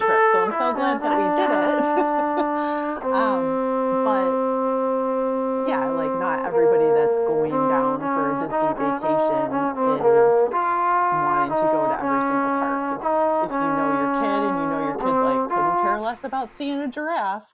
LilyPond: \new Staff \with { instrumentName = "trombone" } { \time 4/4 \tempo 4 = 120 a'4 e'8 cis'8 d'2~ | d'2 c'2~ | c'1~ | c'4 ais2 c'4 |
cis'4 dis'8 cis'8 dis'4 cis'8 c'8 | ais4 f'2 dis'4 | cis'2 dis'4 cis'4~ | cis'2 c'4 f'4 | }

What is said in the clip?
trip, so I'm so glad that we did it. um, but yeah, like not everybody that's going down for a Disney vacation is wanting to go to every single park. If if you know your kid and you know your kid like couldn't care less about seeing a giraffe